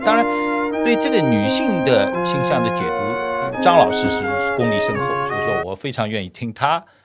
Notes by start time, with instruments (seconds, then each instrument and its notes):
0.00 tuba D4, trombone F4, horn A#4, trumpet F5
0.70 trombone D#4, tuba D#4, trumpet G5
1.42 tuba C4, horn C5
2.12 tuba F3, trombone F4, trumpet G#5
2.80 tuba A#3, horn C#5, trumpet F#5
3.52 tuba C4, trombone D#4, horn G#4, trumpet G#5
3.89 trumpet F#5
4.23 trombone C#4, tuba C#4, trumpet F5
4.59 trombone D#4, trumpet D#5
4.94 tuba C#3, trombone F4, trumpet C#5
5.29 trombone F#4, trumpet D#5